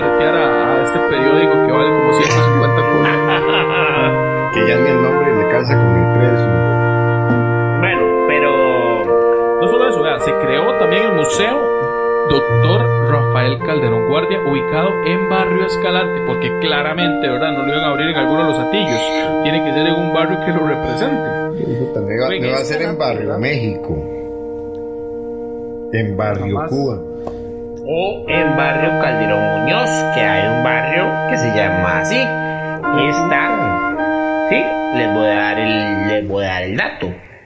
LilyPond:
<<
  \new Staff \with { instrumentName = "trumpet" } { \time 4/4 \tempo 4 = 53 ais'4. c''8 d''4 c''4~ | c''4 ais'2 c''4 | d''4 dis''4 d''2 | c''2. f''4 |
g''2. f''4~ | f''1~ | f''4 g''2.~ | g''4 f''4 g''2 | }
  \new Staff \with { instrumentName = "horn" } { \time 4/4 f'4 g'8 a'8 ais'2 | a'4 f'2.~ | f'4 ais'2. | a'2. ais'4~ |
ais'1~ | ais'1~ | ais'1~ | ais'1 | }
  \new Staff \with { instrumentName = "trombone" } { \time 4/4 d'4 dis'4 f'4 g'8 dis'8 | c'8 f'16 dis'16 d'2 c'4 | ais4 g'4 f'2~ | f'1 |
dis'2. d'4~ | d'1~ | d'4 dis'2.~ | dis'4 f'4 dis'2 | }
  \new Staff \with { instrumentName = "tuba" } { \time 4/4 ais4 dis4 ais,8 d8 dis8 c8 | f4 ais,2 a4 | ais8 a8 g8 a8 ais4 ais,4 | f2. d'4 |
dis'4 dis2 ais4~ | ais1~ | ais4 dis2.~ | dis4 d'4 dis'2 | }
>>